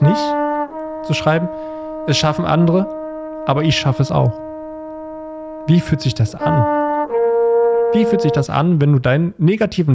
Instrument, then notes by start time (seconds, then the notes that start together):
trombone
0.00 D4
0.69 D#4
6.39 D4
7.08 A#3